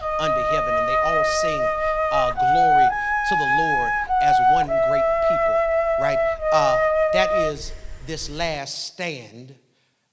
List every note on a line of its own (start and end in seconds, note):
0.00 2.33 D#5
2.34 2.89 F#5
2.89 4.05 G#5
4.06 4.65 F#5
4.67 6.38 E5
6.38 7.54 D#5